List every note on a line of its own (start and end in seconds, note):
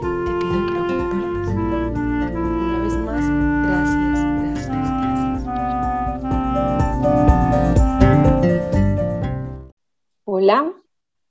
0.00 1.52 F4
1.52 1.90 E4
1.90 2.29 D4
2.31 3.07 E4
3.07 4.63 D4
4.63 5.41 C4
5.41 6.18 B3
6.18 6.96 C4
6.97 7.74 B3
7.74 8.51 C4